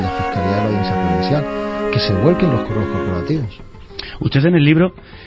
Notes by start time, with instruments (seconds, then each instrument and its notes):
0.00 cello A#3 C#4, violin C#5, flute F#5
0.32 cello G#3, violin B4, flute F5
0.68 cello F#3, violin A#4, flute F#5
1.34 cello G#3, violin G#4, flute D#5
1.99 cello G#2 C4
2.36 violin F#4
2.67 cello C#3 G#3, violin F4, flute C#5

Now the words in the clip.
la Fiscalía de la Audiencia Provincial. Que se vuelquen los correos corporativos. Usted en el libro